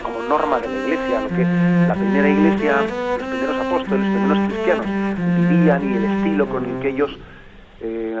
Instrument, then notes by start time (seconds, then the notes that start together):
cello
0.00 A#3
0.64 C4
1.29 F3
1.94 G3
2.58 A3
2.88 B3
3.19 C4
3.86 G3
4.50 A3
4.84 G3
5.16 F3
5.78 G3
6.44 C3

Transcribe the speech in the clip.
como norma de la Iglesia, lo que la primera Iglesia, los primeros apóstoles, los primeros cristianos vivían y el estilo con el que ellos eh,